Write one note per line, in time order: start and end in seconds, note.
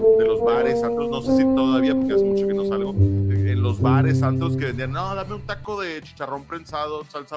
0.00 0.39 A3
0.39 1.23 A#3
1.25 2.09 C4
2.09 2.93 G3
2.95 3.80 G2
3.80 4.65 C3